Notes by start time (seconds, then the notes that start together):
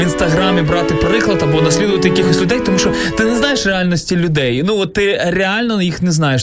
0.00 B3 D4 F#4 D5
0.35 G#4
0.65 C#4 E4 A4 C#5
0.97 D4
1.24 E4 G#4 B4
1.57 E3 D4
1.85 F#3 C#4 F#4 A4
2.47 G#3 B3 E4 B4
3.06 A3 C#5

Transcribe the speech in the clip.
інстаграмі брати приклад або наслідувати якихось людей, тому що ти не знаєш реальності людей. Ну от ти реально їх не знаєш.